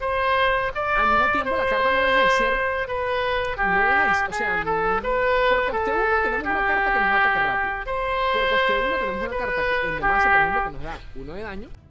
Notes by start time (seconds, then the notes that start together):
0.00 C5
0.75 D5
1.44 C5
2.87 B4
3.57 G4
4.30 G#4
4.65 A4
5.03 B4
5.72 A4
6.44 G4
7.86 C5
9.31 B4
10.01 G4